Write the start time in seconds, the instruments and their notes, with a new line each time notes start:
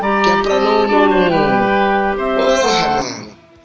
0.00 bassoon G3, clarinet G4, oboe D5, flute A#5
0.44 bassoon C4, oboe D#5, flute A5
0.87 bassoon D4, clarinet F#4, oboe D5
1.10 oboe C5
1.28 bassoon G3, clarinet G4, oboe B4, flute G5
2.17 bassoon C4, oboe C5, flute E5
2.59 bassoon A3, clarinet A4, flute F#5